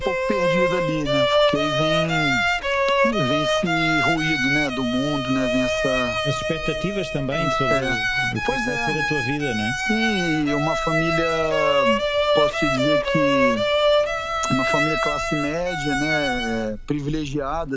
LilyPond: \new Staff \with { instrumentName = "violin" } { \time 4/4 \tempo 4 = 115 c''2 d''4 dis''4 | f''4 cis''4 dis''4 f''4 | fis''4 dis''2.~ | dis''2 e''4 fis''4 |
gis''2 fis''2 | e''2 cis''4 d''4 | e''8 d''8 cis''4 d''4 e''4~ | e''2 fis''2 | }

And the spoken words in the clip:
pouco perdido ali, né? Porque aí vem vem esse ruído, né, do mundo, né, vem essa as expectativas também sobre é. o que, é que vai é. ser a tua vida, né? Sim, uma família posso te dizer que uma família classe média, né, é, privilegiada